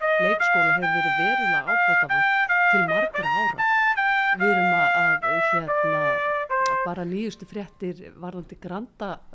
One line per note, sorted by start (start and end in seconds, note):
0.00 0.39 D#5
0.39 0.81 F5
0.81 1.65 G5
1.66 2.08 F5
2.08 2.48 G5
2.48 2.87 F5
2.87 3.08 D#5
3.13 3.22 D5
3.22 3.54 A#5
3.57 3.96 A5
3.96 4.38 G5
4.39 5.21 F5
5.21 5.63 E5
5.67 6.49 D5
6.49 6.91 C5